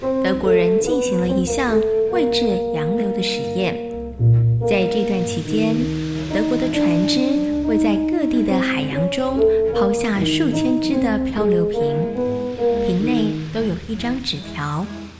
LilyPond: \new Staff \with { instrumentName = "tuba" } { \time 4/4 \tempo 4 = 143 c'4 a4 b4 c'8 ais8 | a4 ais2.~ | ais2 ais,4 ais4~ | ais4 dis2 dis'4 |
d'2~ d'16 dis'4.~ dis'16~ | dis'16 c'4 cis'4 a4 ais8.~ | ais16 dis8. dis'4 c'4 gis4 | ais4 b4 ais4 dis4 | }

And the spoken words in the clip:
德国人进行了一项绘制洋流的实验。在这段期间，德国的船只会在各地的海洋中抛下数千只的漂流瓶，瓶内都有一张纸条，